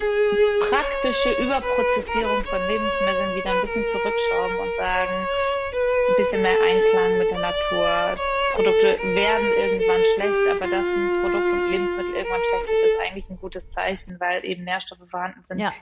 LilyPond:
\new Staff \with { instrumentName = "violin" } { \time 4/4 \tempo 4 = 147 gis'2 cis''2 | b'4 ais'8 b'8 cis''2~ | cis''8 b'8 ais'2. | cis''2 b'4. a'8~ |
a'2 d''2 | cis''4 a'4 ais'2 | a'4 g'4 f'2~ | f'2 ais'4 a'4 | }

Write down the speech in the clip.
praktische Überprozessierung von Lebensmitteln wieder ein bisschen zurückschrauben und sagen, ein bisschen mehr Einklang mit der Natur. Produkte werden irgendwann schlecht, aber dass ein Produkt und Lebensmittel irgendwann schlecht wird, ist eigentlich ein gutes Zeichen, weil eben Nährstoffe vorhanden sind, ja.